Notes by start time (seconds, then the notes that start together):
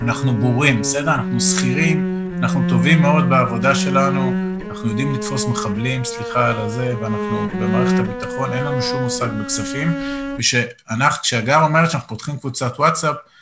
0.00 C#3
1.15 F#3
2.30 F3
3.44 F#3
4.63 G#3
5.75 A#3
6.90 G#3
7.52 F#3
8.05 B3
9.24 C#4